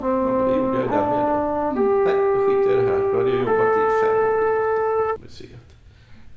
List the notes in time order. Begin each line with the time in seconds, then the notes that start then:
0.00 C4
0.90 D4
1.75 G4
3.46 A4